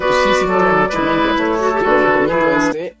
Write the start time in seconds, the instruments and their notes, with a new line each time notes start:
0.00 bassoon B3, clarinet F#4, oboe B4, flute D5
0.46 bassoon F#3, oboe A4
0.88 bassoon G#3, clarinet E4, oboe B4
1.37 bassoon A3, flute C#5
1.59 clarinet F#4, oboe A4
1.73 clarinet G4
1.83 bassoon D3, clarinet F#4, flute B4
2.28 bassoon E3, clarinet E4, oboe G#4
2.51 clarinet D4